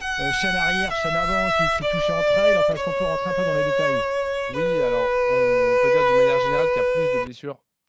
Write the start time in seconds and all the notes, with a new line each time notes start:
0.00 F#5
0.90 E5
1.81 D5
2.76 C#5
4.53 B4